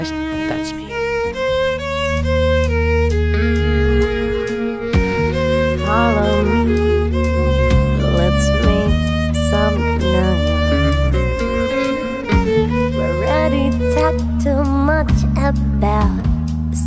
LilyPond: \new Staff \with { instrumentName = "violin" } { \time 4/4 \tempo 4 = 135 dis'2 ais'4 c''4 | cis''4 c''4 ais'4 gis'4~ | gis'2. ais'4 | c''4 cis''4 c''8 ais'8 gis'4 |
c''2 d''2 | dis''4 d''4 ais'8 c''8 d''4~ | d''4 c''2~ c''8 ais'8 | a'8 b'8 c''2 b'4 | }